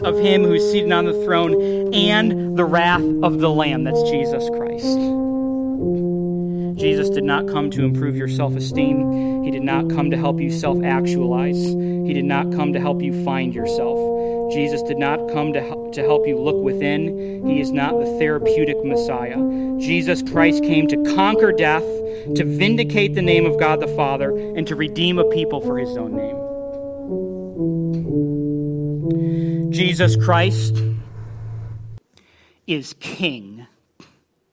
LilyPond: \new Staff \with { instrumentName = "tuba" } { \time 4/4 \tempo 4 = 62 gis4. g8 f4 dis4 | ais4 c'4 f4 g4 | c4 c'4 e4 f4~ | f2 ais2~ |
ais8 a8 g4 c'8 ais8 a8 ais8 | c'4 d'4 a4 d4 | a4 gis4 a8 b8 cis'4 | fis8 e8 d4 e4 a,4 | }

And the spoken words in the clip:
of him who's seated on the throne and the wrath of the Lamb. That's Jesus Christ. Jesus did not come to improve your self esteem. He did not come to help you self actualize. He did not come to help you find yourself. Jesus did not come to, to help you look within. He is not the therapeutic Messiah. Jesus Christ came to conquer death, to vindicate the name of God the Father, and to redeem a people for his own name. Jesus Christ is King.